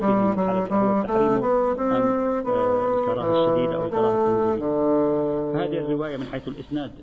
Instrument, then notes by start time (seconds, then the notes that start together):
bassoon
0.00 G3
0.35 F#3
0.69 G3
1.07 A3
1.40 B3
1.76 C4
2.44 B3
3.19 E3
3.90 A3
4.58 D3